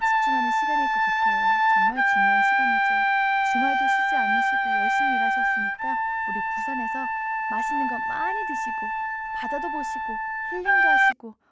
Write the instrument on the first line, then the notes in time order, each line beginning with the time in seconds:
trumpet
0.00 A5
1.95 G5
5.78 A5
10.64 G5